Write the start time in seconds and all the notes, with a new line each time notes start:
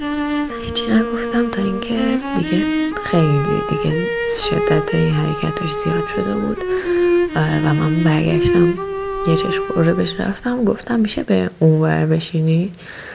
0.00 D4
0.48 A#3
1.95 C4
2.20 C#4
2.42 D#4
2.91 G#4
3.89 A#4
4.40 G#4
4.88 A#4
5.11 G#4
6.57 F#4
6.84 F4
7.28 D#4
8.28 F4
8.76 G4